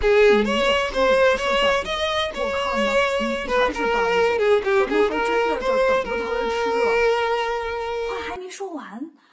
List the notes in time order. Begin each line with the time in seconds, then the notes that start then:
0.01 G#4
0.44 C#5
0.93 C5
1.37 C#5
1.84 D#5
2.34 C#5
3.47 B4
3.74 A#4
4.38 G#4
4.64 G4
4.89 G#4
5.11 A#4
5.60 C5
6.04 A#4